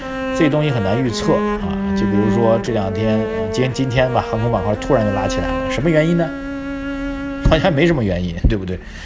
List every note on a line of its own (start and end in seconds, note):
0.00 0.51 C4
0.51 1.04 A#3
1.07 1.59 G#3
1.59 2.64 G3
2.65 3.70 A3
3.70 4.75 A#3
4.75 5.80 C4
5.81 7.91 C#4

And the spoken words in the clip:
这东西很难预测啊。就比如说这两天，呃，今今天吧，航空板块突然就拉起来了，什么原因呢？好像没什么原因， 对不对？